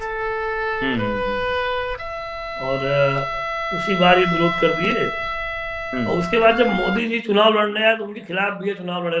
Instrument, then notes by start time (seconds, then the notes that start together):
oboe
0.00 A4
0.98 B4
1.98 E5
6.48 F5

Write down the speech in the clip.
थे। हम्म, हम्म, हम्म। और उसी बार ये विरोध कर दिए। और उसके बाद जब मोदी जी चुनाव लड़ने आए तो उनके खिलाफ भी चुनाव लड़े